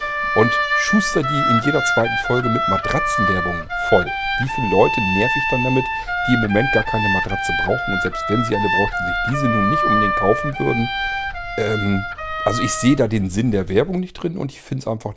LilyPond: \new Staff \with { instrumentName = "oboe" } { \time 4/4 \tempo 4 = 148 d''2. e''4 | f''4 g''8 f''8 e''4 d''4~ | d''4 f''4 g''4 a''4~ | a''2. f''4 |
g''4 a''4 g''4 f''4 | e''4 a''4 f''4 d''4~ | d''2 g''2 | f''2 dis''2 | }